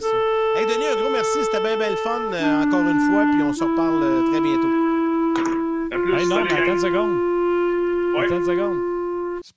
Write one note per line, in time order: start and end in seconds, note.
0.00 2.35 A4
2.39 3.56 D4
3.56 5.91 E4
5.91 9.42 F4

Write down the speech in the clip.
ça. Hey Denis, un gros merci, c'était bien belle fun euh, encore une fois, puis on se reparle euh, très bientôt. À plus. Hey, non, mais attends une seconde. Attends une seconde. C'est